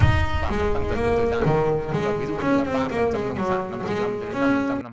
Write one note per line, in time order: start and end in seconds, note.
0.00 0.48 D#4
0.49 0.94 G#3
0.94 1.42 A#3
1.45 1.92 D#3
1.92 2.40 G#3
2.41 2.65 C#4
2.65 2.89 C4
2.90 3.13 A#3
3.13 3.36 G#3
3.36 3.84 F#3
3.86 4.32 G#3
4.32 4.80 C#4